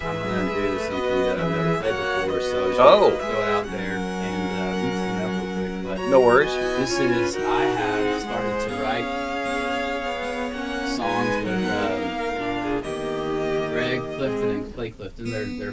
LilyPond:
<<
  \new Staff \with { instrumentName = "violin" } { \time 4/4 \tempo 4 = 131 e''2 dis''4 e''4 | fis''4 dis''2 e''4 | fis''1~ | fis''4 ais''4 gis''2 |
fis''2. f''4~ | f''2. fis''4 | gis''4 fis''4 f''2 | dis''1 | }
  \new Staff \with { instrumentName = "violin" } { \time 4/4 b'1 | cis''4 b'2. | ais'1~ | ais'8. b'16 cis''8 ais'8 dis''4 cis''8 b'8 |
ais'4 gis'4 c''4 cis''4~ | cis''1 | b'4 ais'2~ ais'8 gis'8 | g'2. gis'4 | }
  \new Staff \with { instrumentName = "viola" } { \time 4/4 gis'2 fis'4 gis'4 | fis'2. gis'4 | cis'1~ | cis'4 fis'2 f'4 |
fis'4 dis'4 gis'2~ | gis'2. cis'4 | dis'2. d'4 | ais2. c'4 | }
  \new Staff \with { instrumentName = "cello" } { \time 4/4 e8 fis8 gis8 a8 b4 e4 | ais4 b4. ais8 gis4 | fis1~ | fis2 b4 cis'4 |
dis'4 c'4 gis4 cis'4~ | cis'2 b4 ais4 | gis4 fis8 gis8 ais4 ais,4 | dis2. gis4 | }
>>